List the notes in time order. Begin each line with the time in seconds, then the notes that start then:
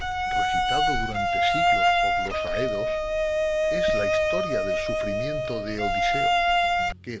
0.00 F#5
1.13 F5
2.30 D#5
5.77 F5